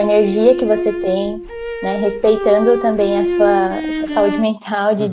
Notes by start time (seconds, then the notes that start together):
0.00 F4
1.48 A#4
2.23 G4
2.98 F4
3.70 D#4
4.08 D4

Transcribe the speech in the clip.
energia que você tem, né? Respeitando também a sua, sua saúde mental, de hum.